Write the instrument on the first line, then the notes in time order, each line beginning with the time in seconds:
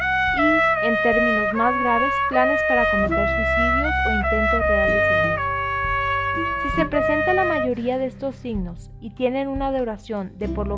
trumpet
0.00 F#5
0.38 E5
0.76 D#5
1.54 C#5
2.32 D#5
3.10 E5
3.84 F#5
4.23 E5
4.60 D#5
5.37 C#5
6.93 D#5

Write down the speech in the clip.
y, en términos más graves, planes para cometer suicidios o intentos reales del mismo. Si se presenta la mayoría de estos signos y tienen una duración de por lo